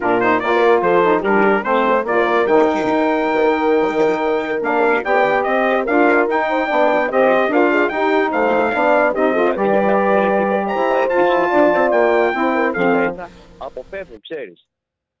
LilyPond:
<<
  \new Staff \with { instrumentName = "trumpet" } { \time 4/4 \tempo 4 = 146 ais'8 c''8 d''4 c''4 ais'4 | c''4 d''4 g''2~ | g''2.~ g''16 f''8.~ | f''16 g''4 dis''4 f''4 g''8.~ |
g''4~ g''16 dis''4 f''4 g''8.~ | g''16 f''2 dis''4 d''8.~ | d''2 ais''4 a''4~ | a''4 g''2 f''4 | }
  \new Staff \with { instrumentName = "horn" } { \time 4/4 f'4 ais'4 a'4 g'4 | c''4 ais'2.~ | ais'1~ | ais'16 d''4 c''4 ais'4. c''16~ |
c''16 d''4 c''4 ais'8 gis'8 g'8.~ | g'16 c''4 d''4 g'8 a'8 b'8.~ | b'2 c''2 | d''2 c''8 ais'8 a'4 | }
  \new Staff \with { instrumentName = "saxophone" } { \time 4/4 d'8 dis'8 f'4. dis'8 d'4 | c'4 f'4 dis'2~ | dis'2.~ dis'16 d'8.~ | d'16 g'2 f'4 dis'8.~ |
dis'16 d'4 g'4 f'4 dis'8.~ | dis'4~ dis'16 d'4 dis'8 f'8 g'8.~ | g'2. f'4~ | f'2 e'4 c'4 | }
  \new Staff \with { instrumentName = "bassoon" } { \time 4/4 ais,4 ais4 f4 g4 | a4 ais4 dis4 dis'4 | dis2.~ dis16 ais8.~ | ais16 b4 c'4 d'4 dis'8.~ |
dis'16 b4 c'4 d'4 dis'8.~ | dis'16 a4 b4 c'4 g8.~ | g2~ g16 e'8. f'8 e'8 | d'8 c'8 ais4 c'4 f4 | }
>>